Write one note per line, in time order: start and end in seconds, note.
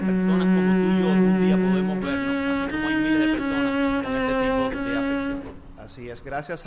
0.00 2.02 F#3
2.02 2.69 C#4
2.70 3.37 D#4
3.37 4.03 C#4
4.03 4.71 C4
4.73 5.41 C#4